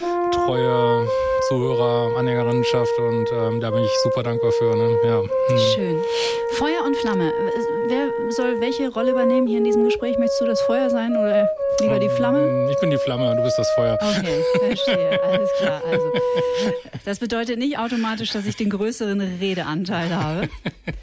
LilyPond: \new Staff \with { instrumentName = "horn" } { \time 4/4 \tempo 4 = 114 f'4 ais'4 c''4 ais'4~ | ais'2. c''4 | ais'2 c''4 ais'4~ | ais'1~ |
ais'4 c''4 gis'4 cis''4~ | cis''4 dis''4 cis''2~ | cis''4 dis''2 b'4 | cis''2 b'2 | }